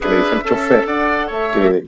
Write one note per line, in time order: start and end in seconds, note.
0.00 0.43 D4
0.00 0.41 G#4
0.00 0.44 B4
0.00 0.86 E5
0.43 0.86 C#4
0.43 1.52 A4
0.43 0.87 A4
0.86 1.29 D4
0.86 1.26 D5
0.86 1.29 F#5
1.26 1.71 A3
1.26 1.70 C#5
1.26 1.71 E5
1.52 1.71 G4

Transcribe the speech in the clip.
que le dice al chofer que,